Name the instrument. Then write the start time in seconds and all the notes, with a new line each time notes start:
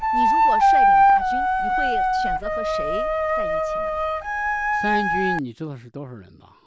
flute
0.00 A5
0.60 G5
1.18 F#5
2.41 D#5
4.21 G#5